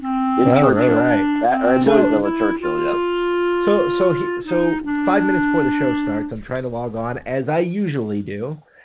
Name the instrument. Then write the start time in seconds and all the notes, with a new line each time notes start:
clarinet
0.00 C4
0.72 D4
1.48 C4
1.86 D4
2.21 E4
2.60 F4
4.43 D#4
4.84 D4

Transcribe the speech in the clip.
in Oh, Churchill. all right. At, or in So- Louisville at Churchill, yeah. So so he, so five minutes before the show starts, I'm trying to log on as I usually do,